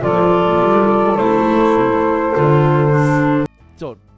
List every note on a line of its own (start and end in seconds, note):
0.00 0.60 F3
0.00 1.15 F4
0.00 3.46 A4
0.00 1.16 D5
0.60 1.17 G3
1.16 2.32 A3
1.16 2.33 E4
1.16 3.46 C5
2.34 3.46 D3
2.34 2.89 F4
2.89 3.46 D4